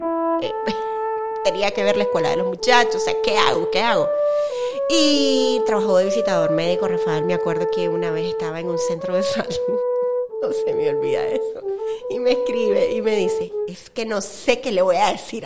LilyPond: \new Staff \with { instrumentName = "horn" } { \time 4/4 \tempo 4 = 140 e'4 a'2. | b'2 a'2~ | a'4 d''4. b'8 cis''4 | a'2 d''4. a'8~ |
a'1 | b'4 cis''4 b'2 | a'2. g'8 a'8 | b'2~ b'8 a'4 gis'8 | }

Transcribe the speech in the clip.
Eh, tenía que ver la escuela de los muchachos, o sea, ¿qué hago? ¿Qué hago? Y trabajó de visitador médico, Rafael, me acuerdo que una vez estaba en un centro de salud, no se me olvida eso, y me escribe y me dice, es que no sé qué le voy a decir